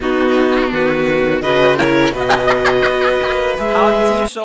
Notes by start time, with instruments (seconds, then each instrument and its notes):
0.00 viola B3, cello B3, violin D#4, clarinet F#4
0.71 cello D#3, violin F#4, clarinet B4
1.41 cello C#3, viola F#4, violin B4, clarinet D#5
1.76 viola E4, violin A#4, clarinet C#5
2.11 cello B2, viola F#4, violin B4, clarinet D#5
2.84 cello B3
3.22 cello A#3
3.57 cello G#3, viola G#4, clarinet E5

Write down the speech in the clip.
他没有爱啊，是我爱啊。好，你继续说。